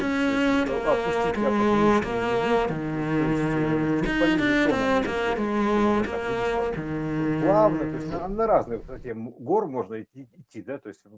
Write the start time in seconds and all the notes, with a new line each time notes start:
0.00 C#4
0.66 A#3
1.35 G#3
2.03 A#3
2.69 D#3
4.05 D#4
4.39 D4
4.69 C4
5.05 A#3
5.37 G#3
6.05 A#3
6.76 D#3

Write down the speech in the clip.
То есть э, опустить апофеничный язык, то, есть чуть пониже тоном его сделать, примерно так, регистром. Плавно, то есть на, на разной высоте гор можно идти, идти, да, то есть